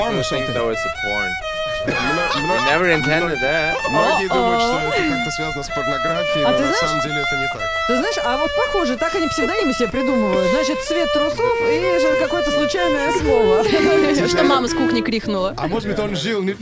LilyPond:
\new Staff \with { instrumentName = "violin" } { \time 4/4 \tempo 4 = 127 dis''4. e''8 fis''4 dis''4 | gis''4 a''4 fis''4 g''4 | a''4 f''2. | e''4 d''4 e''4 f''4 |
e''4 d''2 e''4~ | e''4 c''2 d''4 | ais'4 c''4 d''4 c''8 ais'8 | a'4 g'4 f'4 e'4 | }